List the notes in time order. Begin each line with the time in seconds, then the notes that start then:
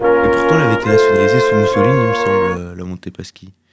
0.00 A#3 C#4 F4 A#4
0.81 A3 F4 C5
1.71 A#3 C#5
2.14 A#4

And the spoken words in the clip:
Et pourtant, elle avait été nationalisée sous Mussolini, il me semble, euh, la Montepaschi.